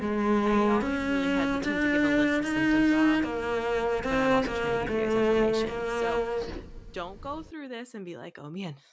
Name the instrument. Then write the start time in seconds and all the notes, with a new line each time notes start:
cello
0.00 G#3
0.81 C#4
1.63 D4
2.43 D#4
3.23 A#3
4.03 C4
4.46 A#3
4.88 A3
5.67 A#3